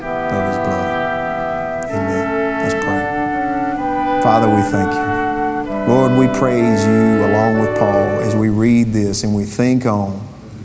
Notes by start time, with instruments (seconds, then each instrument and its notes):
0.00 bassoon E3, clarinet B3, oboe G4, flute E5
1.88 bassoon A3, clarinet C#4, oboe A4
2.81 bassoon D4, clarinet D4, flute F#5
3.32 bassoon C#4
3.76 bassoon B3, oboe B4, flute G5
4.69 bassoon A3, oboe F#4, flute F#5
5.65 bassoon G3, oboe B4, flute E5
6.55 bassoon A3, clarinet C#4, oboe A4
7.50 bassoon D3, clarinet F#4, flute D5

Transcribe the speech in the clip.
of His blood. Amen. Let's pray. Father, we thank you. Lord, we praise you along with Paul as we read this and we think on